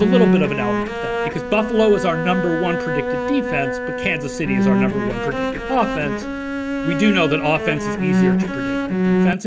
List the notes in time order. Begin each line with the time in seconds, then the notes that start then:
0.00 F#3
0.46 G#3
0.87 A#3
1.32 B3
4.46 G3
4.90 G#3
5.11 A#3
5.32 C4
5.57 A#3
5.79 C4
6.02 G#3
6.21 C#4
7.56 A3
7.76 G#3
7.97 F#3
8.47 C#4
8.89 F#3